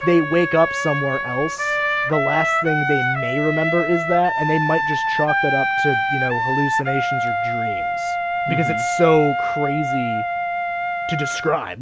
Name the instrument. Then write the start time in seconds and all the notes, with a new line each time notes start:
trumpet
0.00 C#5
1.58 D5
2.11 E5
2.64 F#5
3.15 E5
4.23 A5
5.27 G5
6.29 A5
6.84 F5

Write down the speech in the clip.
they wake up somewhere else, the last thing they may remember is that, and they might just chalk that up to, you know, hallucinations or dreams. Because mm-hmm. it's so crazy to describe,